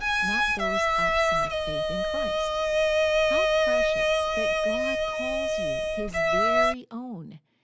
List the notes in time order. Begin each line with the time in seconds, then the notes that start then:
0.00 G#5
0.58 E5
1.49 D#5
6.13 E5